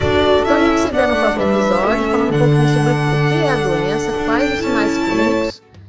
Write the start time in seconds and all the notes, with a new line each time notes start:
0.00 D4 F#4 A4 D5
0.44 C#4 E4 E5
0.91 B3 D4 D5 F#5
1.12 A3
1.36 G3 B4 E5
1.85 A3 C#4 A4
2.29 D3 D4 F#5
4.17 D4
4.38 G5
4.58 C#4 E4 A5
5.08 A3 C#5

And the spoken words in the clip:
Então a gente se vê no próximo episódio falando um pouquinho sobre o que é a doença, quais os sinais clínicos